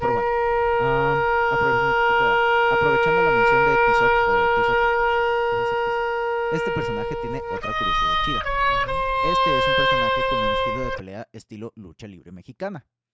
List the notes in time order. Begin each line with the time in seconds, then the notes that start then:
0.00 A#4
7.62 D#5
8.44 C#5
8.86 C5